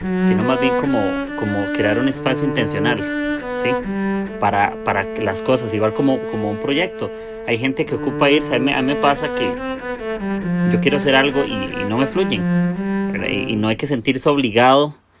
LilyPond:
\new Staff \with { instrumentName = "cello" } { \time 4/4 \tempo 4 = 141 fis4 b4 cis'4 d'4~ | d'4 d2 d'4 | b4 g4 a2~ | a1~ |
a2~ a8 d4.~ | d8 a4 b4 c'8 b8 a8 | g8 f4 g8 a8 b8 c'8 b8 | a8 g8 f4 g4 c4 | }